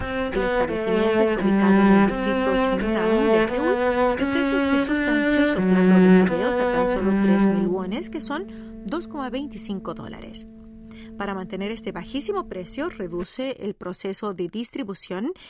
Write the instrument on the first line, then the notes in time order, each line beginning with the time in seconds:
cello
0.00 C4
0.35 B3
0.68 A3
1.41 G3
2.09 C4
2.81 A3
3.48 B3
4.19 C#4
4.87 D4
5.57 F#3
6.28 B3
7.00 G3
7.67 A3